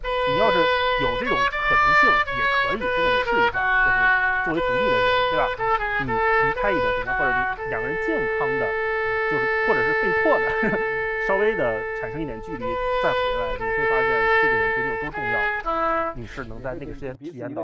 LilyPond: \new Staff \with { instrumentName = "oboe" } { \time 4/4 \tempo 4 = 119 b'2~ b'8 cis''8 d''4~ | d''8 cis''4 b'4 ais'8 fis'4~ | fis'4 b'2 a'8 gis'8 | a'4 b'4 fis'4 a'4~ |
a'1~ | a'1~ | a'4 b'2 a'4~ | a'2 gis'4 e'4 | }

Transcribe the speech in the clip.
你要是有这种可能性，也可以真的你嗯试一下，就是作为独立的人，对吧？嗯你离开一段时间，或者你两个人健康的，嗯就是或者是被迫的，嗯 稍微的产生一点距离再回来，你会发现这个人对你有多重要，你是能在那个时间体验到。